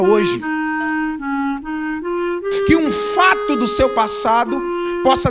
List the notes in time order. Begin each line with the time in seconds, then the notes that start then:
0.00 F4
0.39 D#4
1.18 C#4
1.61 D#4
2.01 F4
2.41 G4
2.82 G#4
4.45 F4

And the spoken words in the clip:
hoje. Que um fato do seu passado possa